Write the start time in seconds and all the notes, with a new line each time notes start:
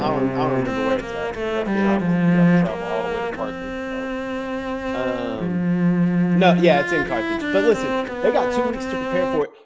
0.00 C3
0.65 C4
1.00 A#3
1.34 A3
1.66 G3
1.99 F3
2.66 A#3
3.35 C4
5.39 F3
6.73 F4
7.08 E4
7.40 D4
7.72 C4
8.07 B3
8.74 C4